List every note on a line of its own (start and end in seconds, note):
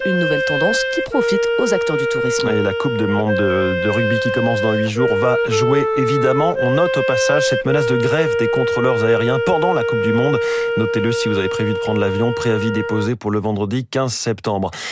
0.00 1.09 C5
1.10 3.25 A#4
3.25 4.88 C5
4.94 5.48 A#4
5.48 6.54 A4
6.54 7.63 C5
7.64 13.10 A#4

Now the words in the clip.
Une nouvelle tendance qui profite aux acteurs du tourisme. Et la Coupe de monde de, rugby qui commence dans huit jours va jouer évidemment. On note au passage cette menace de grève des contrôleurs aériens pendant la Coupe du Monde. Notez-le si vous avez prévu de prendre l'avion. Préavis déposé pour le vendredi 15 septembre.